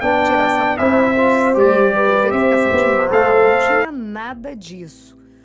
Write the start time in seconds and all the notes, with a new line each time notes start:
0.00 B3 D4 D5 G5
0.77 C4 E4 C5 E5
1.16 F4
1.54 G3 G4 D5
1.94 B4
2.30 C4 C5 E5
2.71 B3
3.10 A3 A4 F5